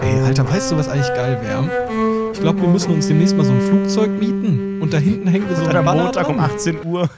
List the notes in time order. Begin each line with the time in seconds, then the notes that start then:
0.00 C3
0.49 C4
0.96 B3
1.43 C4
1.66 B3
1.88 A3
2.35 G3
2.59 F3
2.83 G3
5.44 C4
6.39 G#3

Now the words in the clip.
Ey, Alter, weißt du, was eigentlich geil wäre? Ich glaube, wir müssen uns demnächst mal so ein Flugzeug mieten und da hinten hängen wir so ein Banner Montag dran. um 18 Uhr.